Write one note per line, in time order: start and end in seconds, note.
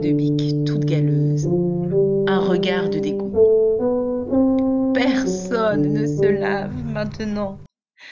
0.00 1.43 D3
1.45 1.90 F3
1.90 3.33 G3
3.33 3.79 A3
3.79 4.26 B3
4.30 5.24 C4
5.24 5.71 F#3
5.71 6.17 D3
6.17 6.64 G3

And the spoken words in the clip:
de bique toute galeuse un regard de dégoût. Personne ne se lave maintenant.